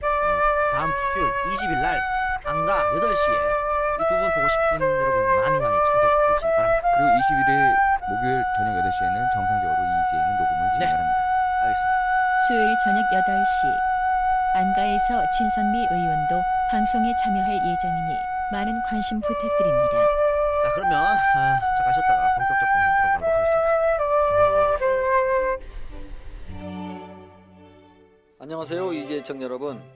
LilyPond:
\new Staff \with { instrumentName = "flute" } { \time 4/4 \tempo 4 = 75 d''4 cis''4 fis''4 d''4~ | d''4 e''4 c''4 d''4 | e''8 f''8 g''4 fis''2~ | fis''1~ |
fis''1~ | fis''1 | d''2 g''4 fis''4 | g''4 e''4 d''4 c''4 | }